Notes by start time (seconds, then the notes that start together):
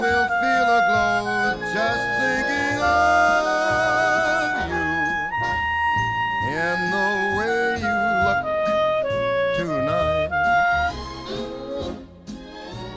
0.00 F#5
0.28 F5
1.24 F#5
1.60 G#5
2.80 F5
3.43 F#5
4.69 G#5
5.30 A#5
6.55 G#5
7.46 F#5
7.81 F5
8.43 D#5
9.03 C#5
9.66 D#5
10.29 F5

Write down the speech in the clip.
will feel a glow just thinking and the way you look tonight.